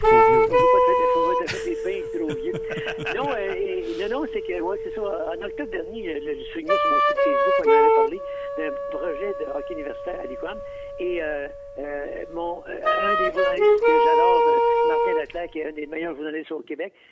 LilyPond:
\new Staff \with { instrumentName = "saxophone" } { \time 4/4 \tempo 4 = 126 a'4 b'2 a'4~ | a'1~ | a'1~ | a'2 d''4 cis''4 |
a'4 cis''2.~ | cis''1~ | cis''2. dis''4 | cis''8 gis'8 ais'2. | }